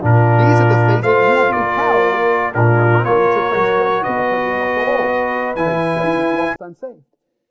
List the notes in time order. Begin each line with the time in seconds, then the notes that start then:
0.00 A#2 D4 F4 A#4
1.02 A3 F4 C5 F5
1.52 A#3 A#4 D5
2.53 A#2 D4 F4 A#4
3.03 A#3 F4 A#4 C#5
3.53 F#3 F#4
4.03 B3 B4 D#5
5.55 E3 E4 G#5
6.03 E4